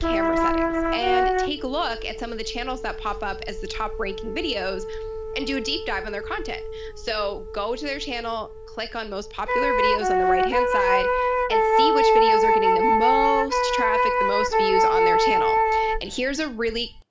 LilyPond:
\new Staff \with { instrumentName = "flute" } { \time 4/4 \tempo 4 = 120 e'2 fis'4 a'4~ | a'1~ | a'1~ | a'1~ |
a'2. b'4 | fis'4 b'2 a'4~ | a'2. b'4~ | b'4 a'2. | }